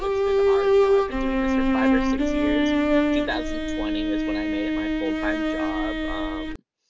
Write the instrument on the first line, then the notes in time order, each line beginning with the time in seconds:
viola
0.00 G4
1.10 C4
2.18 D4
3.28 D#4